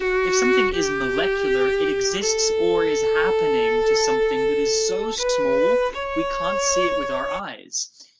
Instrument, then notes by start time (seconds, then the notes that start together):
violin
0.00 F#4
0.72 G4
2.21 A4
5.18 B4
5.94 C#5